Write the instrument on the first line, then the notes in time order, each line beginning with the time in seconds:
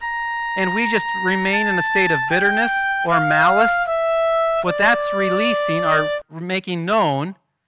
clarinet
0.00 A#5
1.52 A5
2.29 G5
3.09 F5
3.86 E5
4.65 D5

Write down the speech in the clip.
and we just remain in a state of bitterness or malice, what that's releasing or making known